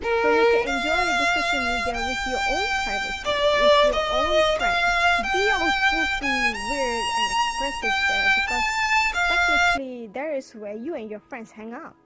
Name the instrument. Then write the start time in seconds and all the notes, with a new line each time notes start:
violin
0.02 A#4
0.66 F5
1.93 G5
3.25 D5
3.92 D#5
4.59 F5
5.23 G5
6.22 G#5
6.54 A#5
7.81 G5
8.47 A5
9.14 F5